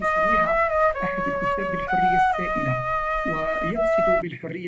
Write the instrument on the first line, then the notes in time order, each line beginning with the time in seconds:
flute
0.00 D#5
0.46 E5
0.69 D#5
0.94 C#5
1.87 F#5
2.32 D#5
3.74 E5